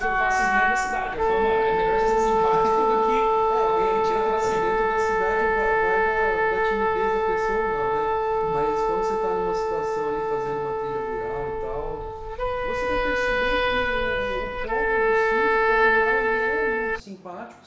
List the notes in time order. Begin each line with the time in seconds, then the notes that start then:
0.00 F#4
1.17 A4
12.38 B4
14.67 A4